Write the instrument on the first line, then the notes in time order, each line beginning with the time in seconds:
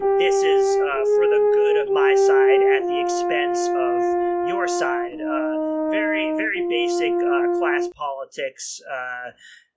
horn
0.00 G4
0.93 G#4
1.86 G4
2.78 F4
5.11 D#4
6.54 F4